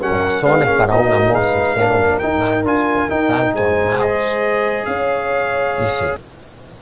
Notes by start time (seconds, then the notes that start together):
0.00 F#3 C#4 A#4 F#5
0.43 G#3 B3 G#4 F5
0.65 A#3 C#4
0.90 B3 D#4 F#4 D#5
1.08 A#3
1.31 G#3 B4 F5
1.77 A#3 D4 A#4
2.19 D#4 G5
2.63 D4 F4 G#5
3.09 D#4 G5
3.52 G#3 C5 G#5
3.98 G#4 D#5
4.85 C#4 C#5 F5